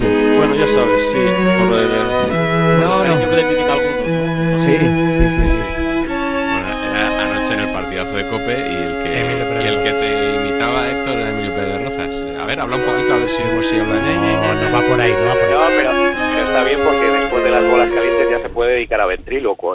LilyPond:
<<
  \new Staff \with { instrumentName = "violin" } { \time 4/4 \tempo 4 = 104 gis'4 b'4 cis''4 dis''4 | e''4 fis''2 gis''4~ | gis''2~ gis''8 a''4 gis''8~ | gis''4. f''2~ f''8~ |
f''1~ | f''2 fis''4 gis''4~ | gis''4 fis''4 cis''4 fis''8 gis''8~ | gis''8 fis''8 f''4 dis''8 f''8 cis''4 | }
  \new Staff \with { instrumentName = "violin" } { \time 4/4 dis'4 gis'8 b'4 ais'8 b'4~ | b'1~ | b'2~ b'8 cis''4 dis''8~ | dis''4. cis''2~ cis''8~ |
cis''1~ | cis''2 b'2 | cis''4. b'8 ais'4 c''8 cis''8 | dis''4 cis''4 c''4 ais'4 | }
  \new Staff \with { instrumentName = "viola" } { \time 4/4 b4 dis'4 fis'2 | gis'4 dis'2 e'4~ | e'2.~ e'8 dis'8~ | dis'4. gis'2~ gis'8~ |
gis'1~ | gis'2 fis'4 e'4~ | e'4 fis'2~ fis'8 f'8 | dis'8 gis'4. f'2 | }
  \new Staff \with { instrumentName = "cello" } { \time 4/4 gis2 fis4 b4 | e4 b2 e4~ | e4. e'4 cis'4 c'8~ | c'4. cis'2~ cis'8~ |
cis'1~ | cis'2 dis'4 e'8 dis'8 | cis'4 dis'4 fis'4 dis'8 cis'8 | c'4 cis'4 a4 ais4 | }
>>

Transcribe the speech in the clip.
qué. Bueno, ya sabes, sí, por el, por No, el cariño no. que le tienen algunos, ¿no? Me imagino. Sí, sí, sí, sí. no, no. Bueno, era anoche en el partidazo de Cope y el que, y el que te imitaba Héctor era Emilio Pérez de Rozas. A ver, habla un poquito a ver si vemos si habla. No, no va por ahí, no va por ahí. No, pero, pero está bien porque después de las bolas calientes ya se puede dedicar a ventrílocuo,